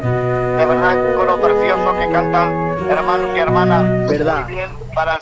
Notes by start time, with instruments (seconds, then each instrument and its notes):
0.00 tuba B2, cello B3, flute F#4 D#5
0.71 tuba B3
1.03 tuba A#3
1.37 tuba G#3, flute G#4
1.73 tuba F#3
2.05 tuba E3, flute C#5
2.77 tuba F#3, cello A#3, flute F#4
3.44 tuba B2, cello F#3, flute D#5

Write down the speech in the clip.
de verdad, un coro precioso que cantan hermanos y hermanas ¿Verdad? muy bien para el